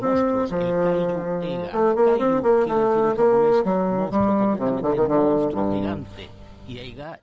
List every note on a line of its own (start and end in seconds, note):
0.00 0.48 C4
0.49 1.69 F3
1.72 1.95 A3
1.95 2.18 A#3
2.18 2.42 C4
2.43 2.67 A#3
2.67 3.15 A3
3.16 3.64 A#3
3.64 4.10 F#3
4.10 4.57 G3
4.57 4.81 C3
4.82 4.94 D3
4.95 5.07 D#3
5.07 5.52 D3
5.52 6.00 G2